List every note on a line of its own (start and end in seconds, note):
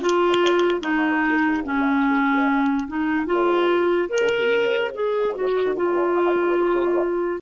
0.00 0.81 F4
0.81 1.63 D#4
1.64 2.87 C#4
2.87 3.26 D#4
3.26 4.08 F4
4.08 4.91 A#4
4.94 5.34 G#4
5.34 5.75 F#4
5.76 7.40 F4